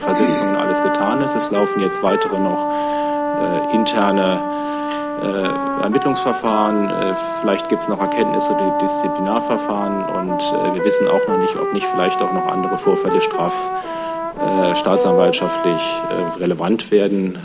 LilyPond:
\new Staff \with { instrumentName = "trombone" } { \time 4/4 \tempo 4 = 117 d'2. g'4 | a'8 d'2.~ d'8~ | d'2~ d'8 cis'4 fis'8~ | fis'8 e'2. d'8~ |
d'2. e'4 | d'4 b'4 a'8 g'8 fis'4~ | fis'4 g'8 a'8 fis'4 e'4 | d'4 b4 e'2 | }